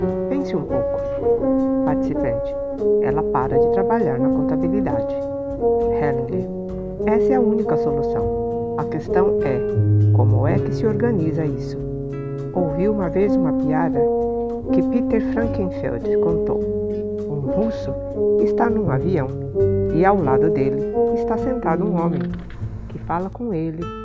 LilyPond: \new Staff \with { instrumentName = "tuba" } { \time 4/4 \tempo 4 = 86 fis4 cis'8. ais16 c'4 cis'4 | gis4 ais4 c'4 cis'4 | ais4 fis4 gis4 ais4~ | ais4 gis4 gis,4 cis4~ |
cis2 cis'4 c'4 | ais4 c'4 cis'4 gis4~ | gis4 cis'4 gis4 cis4 | g4 gis4 ais4 f4 | }